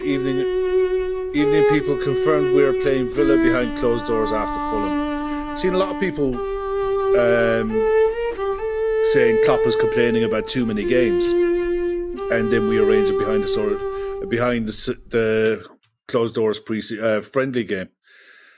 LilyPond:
\new Staff \with { instrumentName = "viola" } { \time 4/4 \tempo 4 = 133 fis'2. gis'4 | fis'2. e'4 | d'1~ | d'2 g'2~ |
g'4 a'4 ais'8 g'8 a'4~ | a'2.~ a'8 g'8 | f'2. g'4~ | g'1 | }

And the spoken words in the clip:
Evening Evening people confirmed we are playing Villa behind closed doors after Fulham. I've seen a lot of people um, saying Klopp is complaining about too many games, and then we arrange it behind the sort behind the, the closed doors pre uh, friendly game.